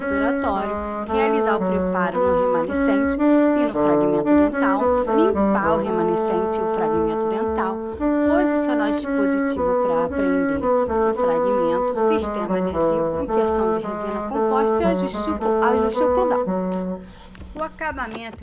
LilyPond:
\new Staff \with { instrumentName = "bassoon" } { \time 4/4 \tempo 4 = 113 cis'4 gis4 a4 fis4 | b4 cis'4 d'4 d4 | d'8 cis'8 b8 a8 g8 e8 a4~ | a2. d'4~ |
d'4 cis'4 b4 cis'4 | b8 a8 b4. a8 gis8 fis8 | e4 a4 gis4 a4 | fis8 gis8 a4 b4 fis4 | }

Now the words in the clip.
operatório, realizar o preparo no remanescente e no fragmento dental, limpar o remanescente e o fragmento dental, posicionar o dispositivo para prender o fragmento, sistema adesivo, inserção de resina composta e ajuste oclusal. O acabamento